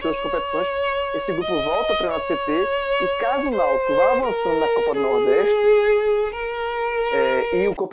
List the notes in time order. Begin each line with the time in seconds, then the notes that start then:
0.00 C#5
1.41 D#5
2.10 C#5
3.52 C5
4.23 A#4
4.93 G#4
6.32 A#4